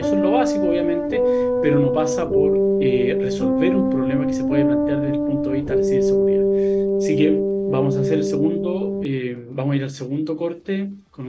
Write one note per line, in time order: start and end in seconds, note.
0.00 1.11 D4
1.11 2.24 B3
2.30 3.39 G3
3.39 4.49 C4
4.49 5.62 D4
5.68 9.05 G3